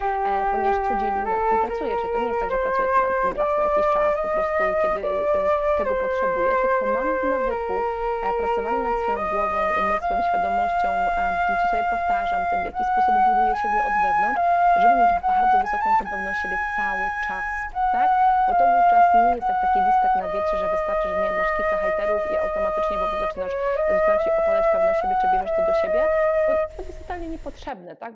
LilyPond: \new Staff \with { instrumentName = "flute" } { \time 4/4 \tempo 4 = 72 g'4. a'8 ais'4 c''4 | d''4 dis''4 d''4 c''4~ | c''4 ais'2 dis''4 | f''2.~ f''16 fis''8.~ |
fis''16 gis''4 f''4 fis''8 gis''16 a''16 gis''8.~ | gis''4~ gis''16 fis''4 f''4 fis''8.~ | fis''16 dis''2.~ dis''8. | cis''8 dis''8 e''4 fis''8 e''8 dis''4 | }